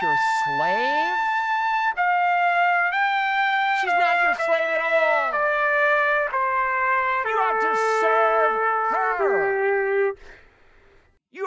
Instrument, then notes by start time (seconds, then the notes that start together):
trumpet
0.00 A5
1.96 F5
2.91 G5
3.86 F5
4.38 E5
5.32 D5
6.32 C5
7.24 A4
9.19 G4